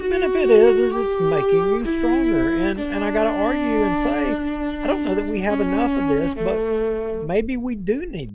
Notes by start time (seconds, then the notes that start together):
0.00 F#4
0.90 G4
1.85 E4
2.76 D4
5.48 C#4
6.36 A3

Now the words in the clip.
benefit is is it's making you stronger. And and I got to argue and say I don't know that we have enough of this, but maybe we do need